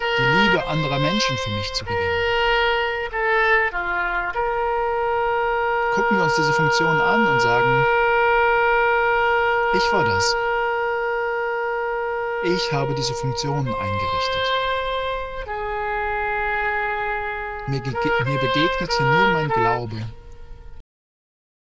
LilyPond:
\new Staff \with { instrumentName = "oboe" } { \time 4/4 \tempo 4 = 97 ais'4 c''2 ais'4~ | ais'4 a'4 f'4 ais'4~ | ais'1~ | ais'1~ |
ais'1~ | ais'2 c''2~ | c''4 gis'2.~ | gis'4 ais'8 c''4 ais'4 a'8 | }